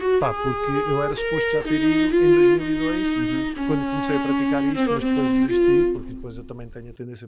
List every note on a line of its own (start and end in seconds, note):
0.00 0.21 F#4
0.21 1.16 G#4
1.16 1.64 A#4
1.64 2.11 D#4
2.11 2.58 F4
2.58 3.54 D#4
3.56 4.75 C#4
4.75 4.86 C4
4.86 4.98 A#3
5.01 5.48 C4
5.48 5.96 F4